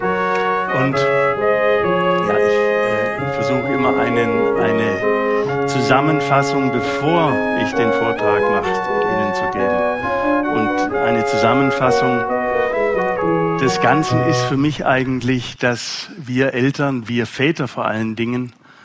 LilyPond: <<
  \new Staff \with { instrumentName = "trumpet" } { \time 4/4 \tempo 4 = 132 cis''4. dis''8 e''4 dis''4 | cis''4 dis''2 f''4~ | f''2 dis''2 | f''2.~ f''8 fis''8 |
gis''4 fis''4 gis''4 a''4~ | a''4 gis''2 fis''4 | f''2 fis''4 dis''4 | e''8 dis''8 cis''2 dis''4 | }
  \new Staff \with { instrumentName = "horn" } { \time 4/4 ais'4. c''8 cis''4 c''4 | cis''4 c''2 cis''4 | gis'4 ais'2 gis'4~ | gis'1~ |
gis'4 cis''4 b'4 ais'8 b'8 | cis''4 d''4 cis''4 a'8 b'8 | cis''2. b'4~ | b'2 ais'4 b'4 | }
  \new Staff \with { instrumentName = "trombone" } { \time 4/4 fis'2 gis'2~ | gis'1 | cis'2. c'4 | cis'1 |
dis'4 cis'4 dis'8 f'8 fis'4~ | fis'2 f'4 fis'4 | gis'2 fis'2 | e'8 fis'8 gis'4 fis'2 | }
  \new Staff \with { instrumentName = "tuba" } { \time 4/4 fis2 cis4 gis4 | f4 gis2 cis4 | cis'8 c'8 ais8 gis8 fis4 gis4 | cis2. cis'4 |
c'4 ais4 gis4 fis8 gis8 | fis4 b4 cis'8 d'4. | cis'2 ais4 b8 ais8 | gis8 fis8 e4 fis4 b,4 | }
>>